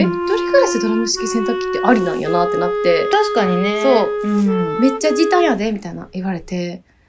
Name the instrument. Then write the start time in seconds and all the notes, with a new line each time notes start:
clarinet
0.00 F4
1.13 F#4
2.22 G#4
4.44 A4
5.00 G#4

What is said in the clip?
え、一人暮らしでドラム式洗濯機ってありなんやなってなって、確かにね。。そううん。めっちゃ時短やで、みたいな言われて、